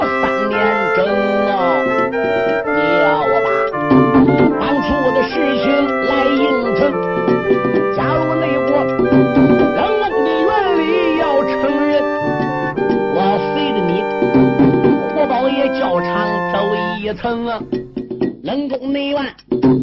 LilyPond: <<
  \new Staff \with { instrumentName = "trumpet" } { \time 4/4 \tempo 4 = 113 e''4 f''4 g''4 e''4 | g''4 f''4 e''4 d''4 | f''8 c'16 a''4~ a''16 g''8 f''8 e''4 | f''8 e''8 d''2 e''4~ |
e''4 g''2 a''4 | ais''2 a''2 | g''1~ | g''2 a''2 | }
  \new Staff \with { instrumentName = "horn" } { \time 4/4 c''2 d''4 c''4 | e''4 d''4 cis''4 a'4~ | a'4 d''8 a'8 d''4 c''4~ | c''2 b'4 c''4~ |
c''4 d''2 c''4 | ais'8 c''8 d''2~ d''8 c''8 | ais'1~ | ais'4 c''2. | }
  \new Staff \with { instrumentName = "trombone" } { \time 4/4 g'4 a'4 g'4. a'8 | ais'4 a'4. g'8 f'4 | d'8 e'8 f'4 g'2 | f'8 g'8 a'4 g'2~ |
g'2. fis'4 | g'2. fis'4 | d'1~ | d'4 e'4 f'2 | }
  \new Staff \with { instrumentName = "tuba" } { \time 4/4 c'4 a4 b4 c'4~ | c'16 cis'8. d'4 a4 d4 | d'4. c'8 b4 c'8 b8 | a8 g8 f4 g4 c4 |
c'4 b2 a4 | g8 a8 ais8 c'8 d'4 d4 | g1~ | g4 c'4 f2 | }
>>